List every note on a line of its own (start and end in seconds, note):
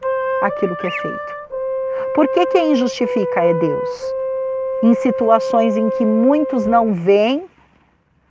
0.01 0.48 C5
0.48 1.48 D5
1.50 2.97 C5
2.97 3.97 B4
4.00 6.97 C5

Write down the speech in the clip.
aquilo que é feito. Por que quem justifica é Deus? Em situações em que muitos não veem,